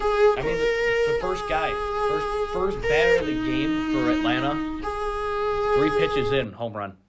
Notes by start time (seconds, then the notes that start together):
0.00 G#4
0.42 A#4
1.20 G#4
2.83 A#4
3.20 D#4
4.82 G#4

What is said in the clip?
I mean, the, the first guy, first first batter of the game for Atlanta, three pitches in, home run.